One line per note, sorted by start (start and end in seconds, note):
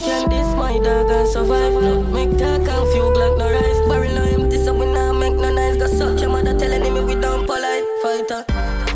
0.00 0.68 E4
0.70 1.35 A4
1.35 2.04 G4
2.04 2.71 F#4
2.71 3.39 B4
3.39 4.07 A4
4.08 7.64 G4
7.64 8.32 A4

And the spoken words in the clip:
can this my dog and survive? Make talk and few Glock no rise Barrel no empty so we nah make no nice Got suck your mother telling me we don't polite Fighter